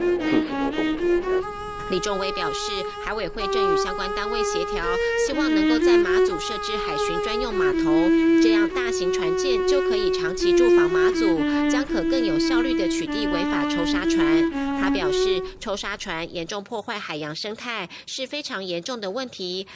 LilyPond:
\new Staff \with { instrumentName = "viola" } { \time 4/4 \tempo 4 = 124 f'8 dis'8 cis'8 dis'8 f'8 fis'8 gis'4~ | gis'2. g'4 | gis'2 ais'4 dis'4 | f'8 fis'8 gis'2~ gis'8 fis'8 |
e'2 fis'2~ | fis'4. f'4 fis'8 e'8 d'8~ | d'8 e'2~ e'8 d'4~ | d'4 e'4 cis'4 fis'4 | }